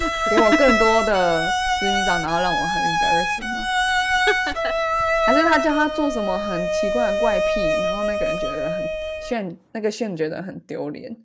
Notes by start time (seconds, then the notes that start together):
0.00 E5
1.14 F#5
2.27 G#5
3.41 F#5
4.55 E5
5.69 D#5